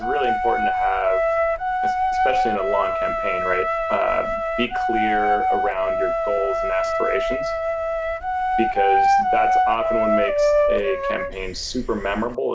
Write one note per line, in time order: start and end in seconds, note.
0.00 1.04 F#5
1.04 1.56 E5
1.57 2.57 F#5
2.57 4.66 E5
4.68 5.72 F#5
5.74 8.20 E5
8.20 8.72 F#5
8.74 9.22 G5
9.22 9.74 F#5
9.77 10.27 E5
10.27 10.80 D5
10.81 11.33 C#5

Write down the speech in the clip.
really important to have, especially in a long campaign, right? Uh, be clear around your goals and aspirations, because that's often what makes a campaign super memorable.